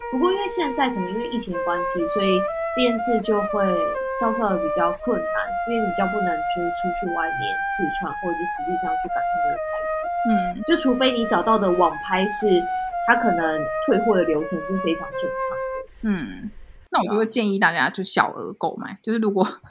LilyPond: \new Staff \with { instrumentName = "flute" } { \time 4/4 \tempo 4 = 121 ais'2. c''4 | d''4 e''4 f''8 dis''8 d''4 | c''4 d''4 dis''4 f''4~ | f''2~ f''16 g''4.~ g''16~ |
g''16 gis''4 fis''4 f''4 dis''8.~ | dis''16 f''4 dis''2~ dis''8. | gis''4 fis''4 f''4 dis''4 | f''8 dis''8 cis''4. c''4. | }